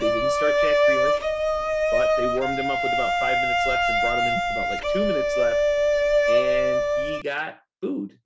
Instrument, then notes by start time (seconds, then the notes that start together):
violin
0.00 D5
1.21 D#5
2.41 F5
4.82 D5